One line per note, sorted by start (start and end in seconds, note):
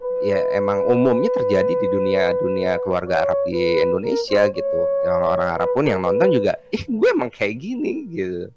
0.00 3.03 B4
3.05 3.51 C#5
3.51 4.02 B4
4.02 4.27 A#4
4.28 4.53 C5
4.53 5.54 C#5
5.55 5.80 B4
5.82 6.02 A#4
6.02 6.53 B4